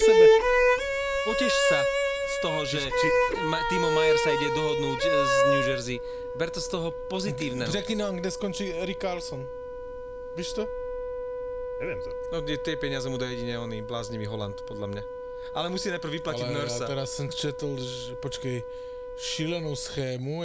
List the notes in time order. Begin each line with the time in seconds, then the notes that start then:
0.00 A4
0.41 B4
0.78 C#5
2.90 B4
3.34 A#4
4.99 C#5
5.82 B4